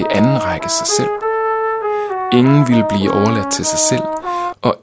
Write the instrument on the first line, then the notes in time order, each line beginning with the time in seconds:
trombone
0.00 D#4
0.59 E4
0.88 G#4
1.21 A4
1.81 G#4
2.09 F#4
2.42 E4
2.70 D#4
3.03 C#4
3.62 D#4
4.22 F4